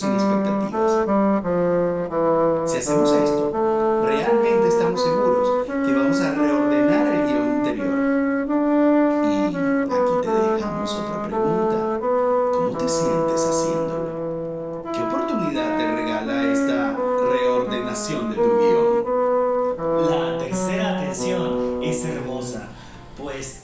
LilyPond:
\new Staff \with { instrumentName = "bassoon" } { \time 4/4 \tempo 4 = 85 g4 a8 g8 f4 e4 | d4 a4 ais4 b4 | cis'4 d'2 cis'4 | d'4. cis'8 b8 a8 gis4 |
a4 b4 e2~ | e4 e'4 dis'4 cis'4 | b4 gis4 ais4 b4 | e4 fis4 b,2 | }